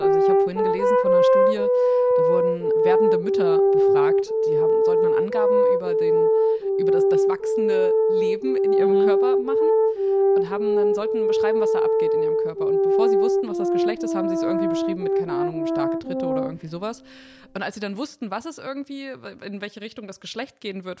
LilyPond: \new Staff \with { instrumentName = "horn" } { \time 4/4 \tempo 4 = 116 g'4 a'8 b'8 c''4 b'4~ | b'4 a'4~ a'16 g'4.~ g'16~ | g'16 a'2 b'4 a'8.~ | a'8. g'4. a'4.~ a'16~ |
a'16 g'2 a'4 g'8.~ | g'16 gis'4 a'2~ a'8.~ | a'16 g'4.~ g'16 f'4 e'4~ | e'4 g'8 f'8 e'4 c'4 | }